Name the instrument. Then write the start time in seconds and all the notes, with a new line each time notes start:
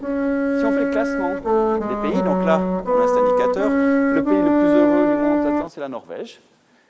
bassoon
0.00 C#4
1.44 A3
1.78 G#3
2.12 F#3
2.84 B3
3.57 C#4
4.24 D4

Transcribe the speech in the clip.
Si on fait le classement des pays, donc là, on a cet indicateur, le pays le plus heureux du monde, là-dedans, c'est la Norvège.